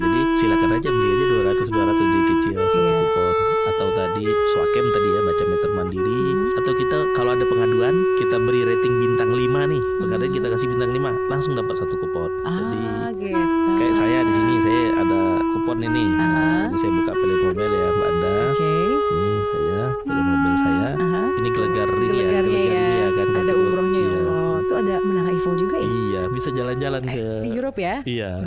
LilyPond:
\new Staff \with { instrumentName = "clarinet" } { \time 4/4 \tempo 4 = 71 e'4 fis'4 e'4 a'4~ | a'4 gis'2 fis'4~ | fis'1~ | fis'2.~ fis'8. e'16~ |
e'2~ e'8. dis'4 e'16~ | e'16 fis'8 gis'2. cis'16~ | cis'8. fis'2.~ fis'16~ | fis'1 | }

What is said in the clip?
Jadi silakan aja beli aja 200 200 dicicil satu Ya. kupon. Atau tadi swakem tadi ya baca meter mandiri Mhm. atau kita kalau ada pengaduan kita beri rating bintang 5 nih. Pengaduan Mhm. kita kasih bintang 5 langsung dapat satu kupon. Jadi Ah, gitu. Kayak saya di sini saya ada kupon ini. Aha. Nah, ini saya buka pelet mobile ya, Mbak Anda. Oke. Ini saya pelet mobile saya. Aha. Ini gelegar ini ya, gelegar ya. ini ya kan. Ada umrohnya ya iya. Allah. Itu ada menara Eiffel juga ya? Iya, bisa jalan-jalan Eh, ke di Europe ya? Iya.